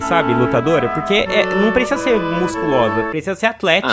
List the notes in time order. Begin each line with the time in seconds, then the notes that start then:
0.00 A3 C#4 E4 A4
0.61 G#3 B3 E5
1.24 F#3 F#4 A4 D5
1.90 G#3 E4 B4
2.52 A3 A4 C#5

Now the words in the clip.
sabe, lutadora, porque é- não precisa ser musculosa, precisa ser atlética.